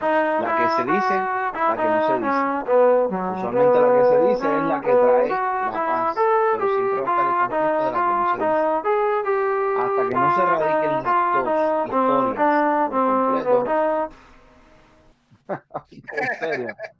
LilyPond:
\new Staff \with { instrumentName = "trombone" } { \time 4/4 \tempo 4 = 136 dis'4 e'4 fis'4. e'8 | dis'4 cis'4 b4 fis4 | b2 cis'4 b4 | fis'4 e'4 a'4 g'4 |
f'4 dis'4 f'4 dis'4 | gis'4 g'2 f'4 | dis'4 f'4 dis'4 c'4 | d'4~ d'16 c'4~ c'16 b8 dis'4 | }